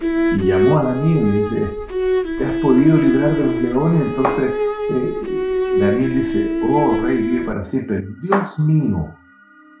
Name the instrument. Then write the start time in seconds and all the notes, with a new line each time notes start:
viola
0.01 E4
0.39 F#4
0.76 G#4
1.89 F#4
2.24 E4
3.74 G#4
5.25 F#4
6.01 E4